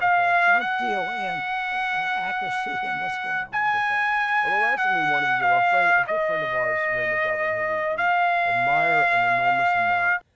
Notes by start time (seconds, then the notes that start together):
0.00 F5
0.60 F#5
3.52 G#5
4.78 F#5
5.41 F5
6.07 D#5
7.97 F5